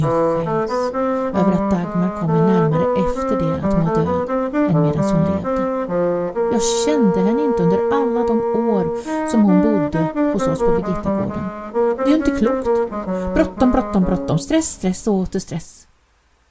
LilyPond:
\new Staff \with { instrumentName = "bassoon" } { \time 4/4 \tempo 4 = 133 e4 a8 b8 c'4 g4 | gis4 a4 b4 c'4 | g8 a8 b8 c'8 d'8 d8 g4 | c'4 f4 ais2~ |
ais1 | dis'4 d'4 dis'8 d'8 c'8 ais8 | gis8 g8 gis4 ais8 c'8 cis'8 c'8 | ais8 gis8 fis4 gis4 cis4 | }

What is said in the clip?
jag skäms över att Dagmar kommer närmare efter det att hon var död än medan hon levde. Jag kände henne inte under alla de år som hon bodde hos oss på Birgittagården. Det är ju inte klokt. Bråttom, bråttom, bråttom, stress, stress och åter stress.